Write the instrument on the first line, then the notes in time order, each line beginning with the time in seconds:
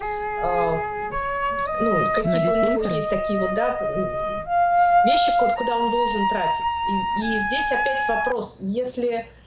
flute
0.00 G#4
1.11 C#5
1.67 D#5
2.23 E5
2.79 D#5
4.44 F5
5.55 A#5
7.21 G#5